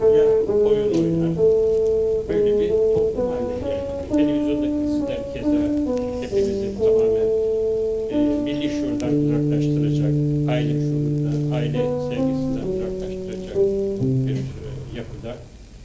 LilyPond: \new Staff \with { instrumentName = "tuba" } { \time 4/4 \tempo 4 = 133 a4 gis4 e4 a4~ | a4 gis4 a4 b4 | cis'4 d'2 cis'4 | d'4 b4 g4 a4~ |
a2 d'2 | d1~ | d2 b4 c'4 | fis2 g4 c4 | }